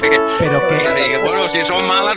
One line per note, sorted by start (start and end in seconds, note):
0.00 0.42 A3
0.00 0.42 C#4
0.00 0.43 E4
0.00 0.44 A4
0.42 0.85 B3
0.42 0.86 F#4
0.42 1.05 B4
0.42 0.85 D5
0.85 1.29 C#4
0.85 1.29 E4
0.85 1.26 E5
1.05 1.48 A4
1.26 1.72 D4
1.26 2.12 F#5
1.48 1.69 B4
1.71 2.13 A#3
1.71 2.13 C#4
1.71 2.13 C#5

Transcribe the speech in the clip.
Que, Pero que- y que, bueno, si son malas